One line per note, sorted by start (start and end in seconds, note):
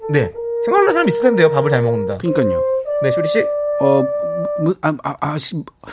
0.00 0.31 A4
0.34 2.21 A#4
2.23 2.85 C5
2.85 4.72 D5